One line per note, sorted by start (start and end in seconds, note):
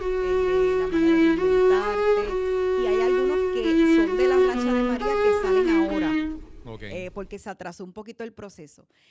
0.00 0.90 F#4
0.92 1.37 E4
1.37 1.81 F#4
1.81 2.26 G#4
2.28 3.63 F#4
3.63 4.07 E4
4.07 4.52 F#4
4.52 4.97 B3
5.00 5.43 G#4
5.43 5.65 F#4
5.65 5.87 E4
5.90 6.35 D#4